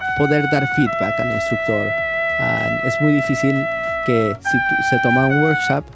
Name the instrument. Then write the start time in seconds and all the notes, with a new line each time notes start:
trumpet
0.00 F#5
0.86 E5
4.44 G5
5.29 F#5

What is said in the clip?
poder dar feedback al instructor. es muy difícil que si se toma un workshop,